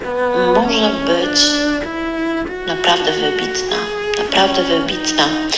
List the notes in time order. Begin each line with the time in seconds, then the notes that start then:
0.04 B3
0.63 C#4
1.20 D4
1.84 E4
2.47 F#4
3.68 G#4
4.28 C#4
4.90 D#4